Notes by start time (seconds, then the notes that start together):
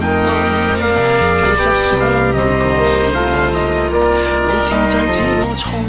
0.00 D#4 A#4 D#5 G5
0.77 A#3 D5 F5
1.18 G#4
1.55 B3 G4 G5
1.99 F5
2.33 C4 C5 D#5
2.76 A#3
3.12 A3 F4 F5
3.53 D#5
3.90 A#3 A#4 D5
4.31 G#3
4.69 G3 D#4 D#5
5.05 F3 F4 A4